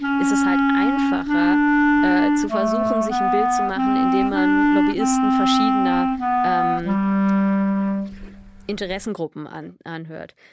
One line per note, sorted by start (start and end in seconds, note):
0.00 1.24 C#4
1.26 2.49 D4
2.49 3.09 A3
3.09 3.71 B3
3.75 4.32 C4
4.32 4.93 D4
4.96 6.18 C4
6.18 6.80 B3
6.84 8.07 G3